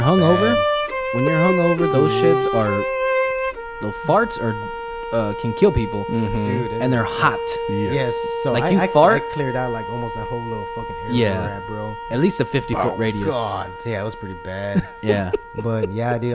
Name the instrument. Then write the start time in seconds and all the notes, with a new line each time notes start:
violin
0.00 D5
0.89 C5
1.78 G4
2.66 C5
3.54 A#4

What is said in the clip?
hungover, bad. when you're hungover, those shits are, the farts are, uh, can kill people. dude. And they're hot. Yes. Yes. So Like, I, you I, fart- I cleared out like almost that whole little fucking area Yeah. at, bro. At least a 50 foot Oh, radius. God, yeah, it was pretty bad. Yeah. but yeah, dude,